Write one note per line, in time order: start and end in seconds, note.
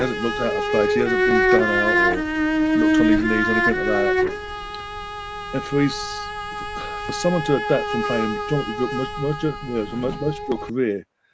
0.00 1.06 G#4
1.06 1.59 F#4
1.59 2.13 F4
2.13 3.20 D#4
3.21 3.72 F4
3.72 4.25 F#4
4.27 10.69 G#4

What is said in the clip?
hasn't looked out of place. He hasn't been done out or looked on his knees or anything like that and for his for someone to adapt from playing majority of your, most, most, most, of your career